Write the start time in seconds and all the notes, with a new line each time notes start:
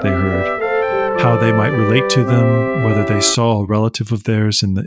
0.00 C4 G4 E5
0.30 B3 D5
0.57 A3 A4 C5 F5
0.82 G5
0.90 G3
1.14 F3 D5
1.69 G3 G4 B4
2.23 C4 C5 E5
2.80 C#4 E4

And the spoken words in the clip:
they heard, how they might relate to them, whether they saw a relative of theirs in the